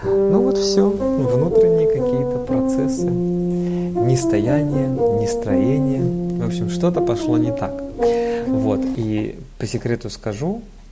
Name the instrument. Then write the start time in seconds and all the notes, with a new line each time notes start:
tuba
0.03 G3
0.99 C4
1.23 B3
1.51 A3
1.97 B3
2.47 C4
2.97 F3
3.95 F4
4.20 E4
4.46 D4
4.72 C4
4.97 A#3
5.48 C4
5.97 F3
6.94 F4
7.18 D#4
7.43 C#4
7.98 A#3
8.46 C4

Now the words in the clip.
ну вот все, внутренние какие-то процессы, ни стояние, ни строение, в общем, что-то пошло не так. Вот, и по секрету скажу,